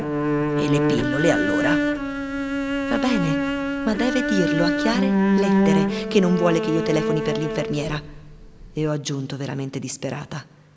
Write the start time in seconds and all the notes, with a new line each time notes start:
0.00 D3
1.01 D4
1.96 C#4
3.96 D4
4.94 G3
5.89 A3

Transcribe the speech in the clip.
E le pillole allora? Va bene, ma deve dirlo a chiare lettere che non vuole che io telefoni per l'infermiera. E ho aggiunto veramente disperata.